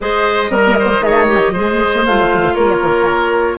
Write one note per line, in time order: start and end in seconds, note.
0.00 0.50 G#3
0.00 0.52 G#4
0.00 0.50 C5
0.00 2.06 D#5
0.50 0.99 G3
0.50 0.76 A#4
0.50 1.02 A#4
0.79 1.04 C5
0.99 1.50 D#3
0.99 1.27 G#4
1.06 1.52 C#5
1.27 1.53 G4
1.52 2.06 G#3
1.52 2.06 G#4
1.52 2.54 C5
2.06 2.54 A3
2.06 3.57 F4
2.06 2.54 F5
2.54 3.57 A#3
2.54 3.57 A#4
2.54 3.56 C#5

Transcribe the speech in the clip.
Sofía aportará al matrimonio solo lo que desee aportar.